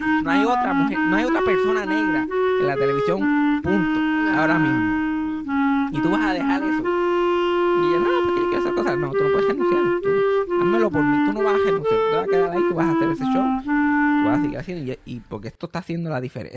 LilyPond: \new Staff \with { instrumentName = "clarinet" } { \time 4/4 \tempo 4 = 132 dis'8 cis'8 b8 cis'8 dis'8. e'16 fis'4 | dis'4 fis'4 gis'4 d'4 | dis'1 | cis'4 dis'4 cis'8 dis'8 f'4~ |
f'1 | g'4 f'4 g'4 f'4 | d'4 g'4 a'4 g'8 f'8 | e'4 c'4 d'2 | }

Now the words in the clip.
No hay otra mujer, no hay otra persona negra en la televisión, punto. Ahora mismo. Y tú vas a dejar eso. Y ella, no, porque yo quiero hacer cosas. No, tú no puedes renunciar. Tú, házmelo por mí. Tú no vas a renunciar. Tú te vas a quedar ahí, tú vas a hacer ese show. Tú vas a seguir haciendo. Y, y porque esto está haciendo la diferencia.